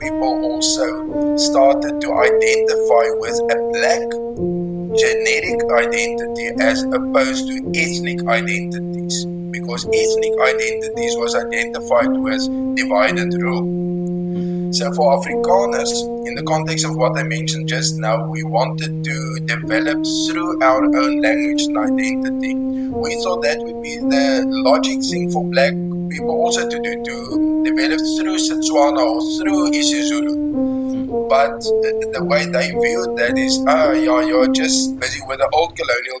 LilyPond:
\new Staff \with { instrumentName = "tuba" } { \time 4/4 \tempo 4 = 55 dis'4 d'4 a4 ais4 | f8 a8 ais4 c'4 f4~ | f4 a4 ais4 c'4 | f2 ais4 dis4~ |
dis2 dis'4 d'4 | c'4 ais4 c'4 f4 | ais4 dis'2 d'4 | c'8 ais8 a8 f8 ais8 c'8 dis'8 c'8 | }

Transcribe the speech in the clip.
people also started to identify with a black genetic identity as opposed to ethnic identities because ethnic identities was identified with divide and rule. Hmm. So for Afrikaners, in the context of what I mentioned just now, we wanted to develop through our own language and identity. We thought that would be the logic thing for black people also to do, to develop through Setswana or through isiZulu. But the way they viewed that is, ah, yeah, you're just busy with the old colonial